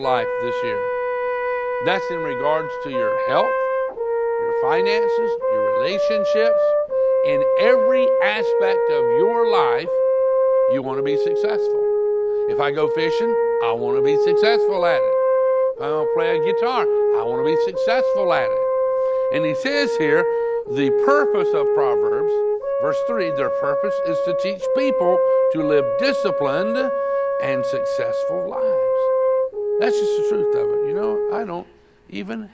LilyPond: \new Staff \with { instrumentName = "horn" } { \time 4/4 \tempo 4 = 61 b'2. c''4 | ais'4. c''8 d''4 c''4~ | c''8 ais'4. c''4 gis'4~ | gis'4 ais'4 gis'4 c''4 |
ais'4 gis'8 ais'8 c''2 | ais'4 gis'2 cis''4~ | cis''4 c''4 cis''2~ | cis''4 c''4 gis'2 | }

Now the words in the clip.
life this year? That's in regards to your health, your finances, your relationships. In every aspect of your life, you want to be successful. If I go fishing, I want to be successful at it. If I'm going to play a guitar, I want to be successful at it. And he says here, the purpose of Proverbs, verse 3, their purpose is to teach people to live disciplined and successful lives. That's just the truth of it. You know, I don't even